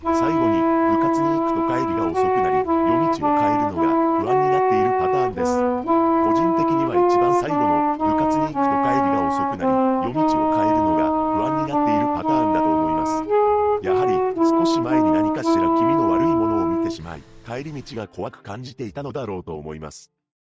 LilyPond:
\new Staff \with { instrumentName = "saxophone" } { \time 4/4 \tempo 4 = 113 e'1 | fis'4 e'4 d'4 e'4 | fis'2 b4 e'4~ | e'4 f'4 d'4 dis'4 |
cis'2 c'4 dis'4~ | dis'2 d'4 dis'4~ | dis'4 gis'4 fis'4 e'4 | dis'4 e'2. | }